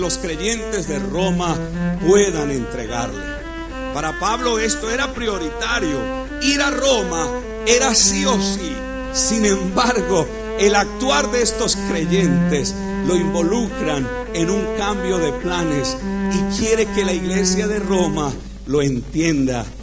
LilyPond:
\new Staff \with { instrumentName = "cello" } { \time 4/4 \tempo 4 = 105 c'8 ais8 a8 g8 f8 e8 f8 g8 | a8 ais8 c'8 d'8 e'8 c'8 f'8 e'8 | d'8 c'8 ais4 c'4 d'4 | b4 a4 g4 c'4~ |
c'4 b4 a4 gis4 | a8 g8 f4 g2 | c'8 b8 a4 b4 c'4 | g4 a8 g8 fis4 g4 | }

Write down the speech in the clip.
los creyentes de Roma puedan entregarle. Para Pablo esto era prioritario. Ir a Roma era sí o sí. Sin embargo, el actuar de estos creyentes lo involucran en un cambio de planes y quiere que la iglesia de Roma lo entienda